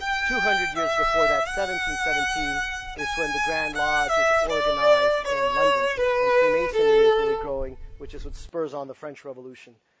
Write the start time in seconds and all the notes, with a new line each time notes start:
0.00 G5
0.75 E5
1.45 F#5
2.98 G#5
3.75 F#5
4.08 E5
4.49 D5
5.24 C#5
5.97 B4
6.73 A4